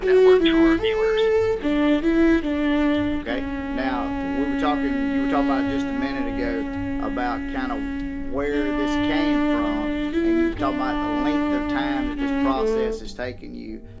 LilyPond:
\new Staff \with { instrumentName = "viola" } { \time 4/4 \tempo 4 = 148 fis'4 e'4 a'2 | d'4 e'4 d'2 | cis'1~ | cis'1~ |
cis'1~ | cis'4 d'2.~ | d'4 e'4 d'2~ | d'2 cis'4 a4 | }